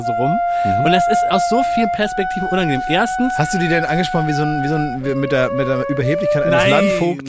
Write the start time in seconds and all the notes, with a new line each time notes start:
0.00 F5
1.97 F#5
5.00 C#5
6.01 D5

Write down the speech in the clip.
so rum. Und das ist aus so vielen Perspektiven unangenehm. Erstens, Hast du die denn angesprochen wie so ein, wie so ein, wie mit der, mit der Überheblichkeit eines nein, Landvogts?